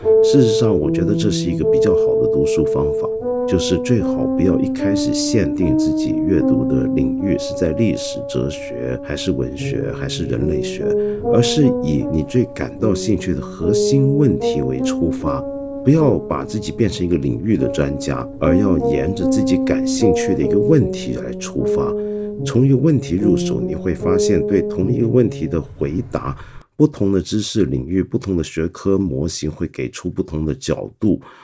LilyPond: \new Staff \with { instrumentName = "tuba" } { \time 4/4 \tempo 4 = 75 a4 e4 a2 | b4 c'4 d'4 dis'4 | c'4 cis'2. | cis4 fis8 gis8 ais8 b8 cis'4 |
fis4 gis4 ais8 c'8 cis'4 | gis2 cis'4 c'8 ais8 | c'4 ais8 gis8 fis4 gis4 | cis4 f8 fis8 gis4 cis4 | }